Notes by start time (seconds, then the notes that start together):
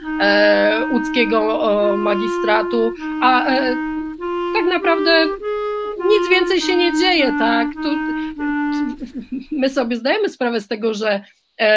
0.00 D#4
1.78 F4
2.96 D#4
4.18 F4
4.79 G4
5.39 G#4
5.96 F4
6.56 D#4
7.15 D4
7.72 D#4
8.35 D4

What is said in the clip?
e, łódzkiego magistratu, a tak naprawdę nic więcej się nie dzieje, tak, tu, my sobie zdajemy sprawę z tego, że